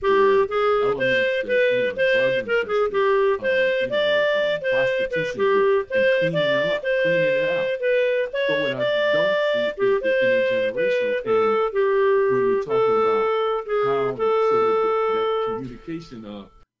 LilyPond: \new Staff \with { instrumentName = "clarinet" } { \time 4/4 \tempo 4 = 123 g'4 gis'4 c''4 b'4 | c''4 ais'8 gis'8 g'4 c''4 | d''4. c''4 b'8 g'4 | c''4 d''4 c''2 |
b'4 cis''4 d''2 | g'8 c''4. b'4 a'4 | g'2 a'2 | gis'4 a'2. | }